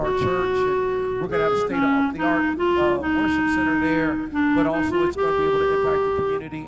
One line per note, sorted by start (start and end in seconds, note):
0.01 1.29 F#4
1.29 1.69 G#4
1.69 2.12 C#4
2.16 2.56 D#4
2.56 2.99 F4
2.99 4.28 D#4
4.31 4.69 D4
4.69 4.90 D#4
4.90 5.11 F4
5.15 6.42 G4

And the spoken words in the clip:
our church, and we're going to have a state of the art uh, worship center there, but also it's going to be able to impact the community